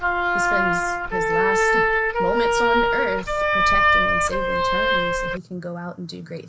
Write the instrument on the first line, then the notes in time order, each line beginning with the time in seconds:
oboe
0.00 F4
1.11 A4
2.14 A#4
3.26 D5
4.31 C5